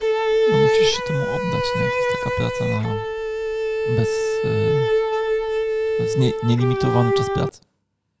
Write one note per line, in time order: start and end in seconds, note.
0.00 0.92 A4
0.92 2.80 B4
2.83 6.58 A4
6.59 7.49 G4